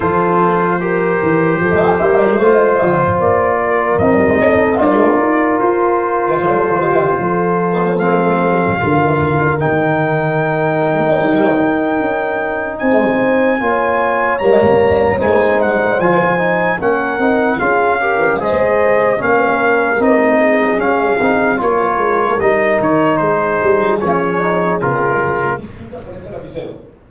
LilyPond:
<<
  \new Staff \with { instrumentName = "trumpet" } { \time 4/4 \tempo 4 = 75 c''1 | d''4 dis''4 d''4 c''4~ | c''2 f''2 | g''1 |
gis''2 ais''4 gis''8 fis''8 | gis''4 fis''4 f''4 dis''4 | f''4 dis''4 f''4 cis''4 | dis''8 cis''8 c''4 cis''4 ais'4 | }
  \new Staff \with { instrumentName = "horn" } { \time 4/4 a'4 ais'4 a'8 ais'8 c''4~ | c''8 ais'4 a'8 ais'2 | a'8 g'8 a'2 ais'4~ | ais'1 |
c''4 cis''2 c''4~ | c''4 ais'4 gis'8 ais'8 c''4 | ais'4. gis'4. ais'4~ | ais'4 gis'2. | }
  \new Staff \with { instrumentName = "trombone" } { \time 4/4 f'4 g'2 f'4~ | f'4 dis'4 f'2~ | f'2 c'4 f'4 | dis'1~ |
dis'4 f'4 ais4 dis'4 | f'8 dis'8 cis'8 dis'8 f'8 g'8 gis'4 | cis'4 dis'4 cis'8 dis'8 f'4 | dis'2 cis'8 dis'8 f'4 | }
  \new Staff \with { instrumentName = "tuba" } { \time 4/4 f4. e8 f8 g8 a8 f8 | ais4 c'4 d'8 dis'8 f'4~ | f'4 f2 d4 | dis2 dis'4 cis'4 |
c'4 ais4 g4 gis4 | f4 ais8 c'8 cis'4 gis4 | ais4 c'4 cis'8 c'8 ais8 gis8 | g8 dis8 gis8 g8 f4 cis4 | }
>>